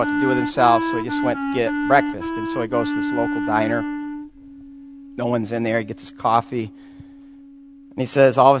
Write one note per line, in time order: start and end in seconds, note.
0.00 0.52 D4
0.55 1.06 E4
1.06 1.32 D4
1.32 1.59 C#4
1.63 2.16 D4
2.17 2.68 E4
2.68 4.29 D4
4.29 8.56 C#4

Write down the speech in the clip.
what to do with himself, so he just went to get breakfast. And so he goes to this local diner. No one's in there. He gets his coffee. And he says, all of